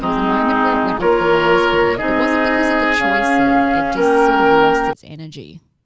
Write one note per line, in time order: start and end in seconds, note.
0.00 0.98 G#3
0.00 0.97 C4
0.00 1.00 D#4
0.00 1.00 G#4
0.97 2.00 A#3
0.97 1.96 F4
0.97 1.97 A#4
0.97 1.96 C#5
1.96 2.97 C4
1.96 2.96 D#4
1.96 3.94 G#4
1.96 2.94 D#5
2.97 4.93 C#4
2.97 3.95 C#4
2.97 3.97 F5
3.95 4.93 A#3
3.95 4.93 A#4
3.95 4.93 G5